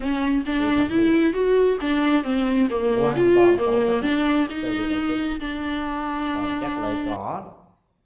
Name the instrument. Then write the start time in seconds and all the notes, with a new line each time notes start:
viola
0.00 C#4
0.46 D4
0.89 E4
1.33 F#4
1.80 D4
2.23 C4
2.70 A#3
3.16 F4
3.58 A#3
4.02 D4
4.50 D#4
5.40 D4